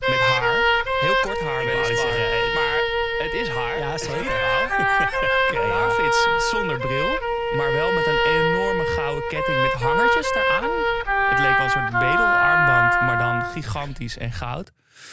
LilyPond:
\new Staff \with { instrumentName = "oboe" } { \time 4/4 \tempo 4 = 141 c''4 ais'4 c''4 ais'4~ | ais'1~ | ais'2 c''4 g'4 | c''4 ais'2. |
c''4 ais'2.~ | ais'2 c''4 ais'4 | c''4 ais'4 g'2 | f'1 | }